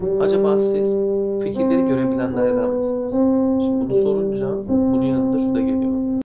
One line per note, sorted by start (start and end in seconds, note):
0.00 1.54 G3
1.54 2.32 C4
2.34 3.11 B3
3.11 3.89 C4
3.89 4.66 G3
4.68 6.22 C4